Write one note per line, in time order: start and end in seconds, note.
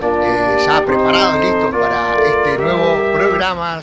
0.00 0.86 A#3
0.00 0.86 D4
0.00 0.44 F4
0.00 0.86 D5
0.44 1.30 G4
0.87 1.73 C4
0.87 1.72 D#4
0.87 1.72 C5
1.31 1.74 A4
1.72 2.14 A#3
1.72 2.57 F4
1.72 3.42 A#4
1.72 2.57 D5
2.14 2.57 A3
2.57 3.42 G3
2.57 3.42 G4
2.57 3.42 E5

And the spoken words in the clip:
eh, ya preparados, listos para este nuevo programa.